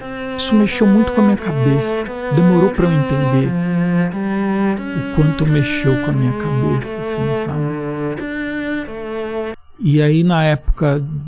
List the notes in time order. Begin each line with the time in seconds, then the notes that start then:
0.00 C4
0.69 B3
1.38 A3
2.06 B3
2.76 C4
3.43 F3
4.12 G3
4.77 C#4
5.48 D4
6.13 G#3
6.83 A3
7.49 D3
8.19 D4
8.86 A3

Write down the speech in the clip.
Isso mexeu muito com a minha cabeça. Demorou pra eu entender o quanto mexeu com a minha cabeça, assim, sabe? E aí na época